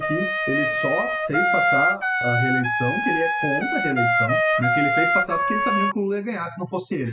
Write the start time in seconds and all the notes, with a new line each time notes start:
0.00 D#5
1.32 F5
2.00 F#5
2.63 G#5
3.61 F#5
3.95 F5
4.27 D#5
4.61 F5
5.29 C#5